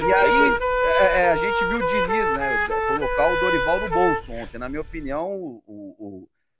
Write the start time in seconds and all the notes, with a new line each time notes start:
0.00 A#4
0.59 B4
1.21 A#4
1.79 B4
2.08 A4
2.39 G#4
2.69 A4
3.00 B4
3.90 A4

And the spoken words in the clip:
E é isso aí, é, é, a gente viu o Diniz, né, colocar o Dorival no bolso ontem. Na minha opinião, o, o,